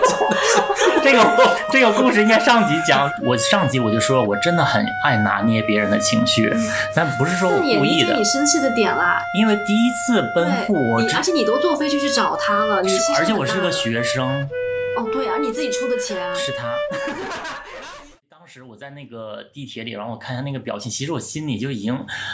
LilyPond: \new Staff \with { instrumentName = "clarinet" } { \time 4/4 \tempo 4 = 112 cis''4. dis''8 f''4 dis''4 | f''2 cis''4 dis''4 | f''4 fis''4 dis''2~ | dis''4 f''2.~ |
f''1 | fis''4 d''4 cis''4 d''4 | e''4 cis''4 d''8 cis''8 b'4 | a'4 b'4 cis''4 d''8 cis''8 | }